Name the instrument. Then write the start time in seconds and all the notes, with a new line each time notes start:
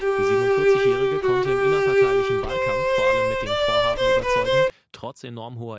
violin
0.00 G4
1.22 F#4
1.45 G4
2.48 C5
3.46 D5
3.96 C5
4.21 B4
4.44 C5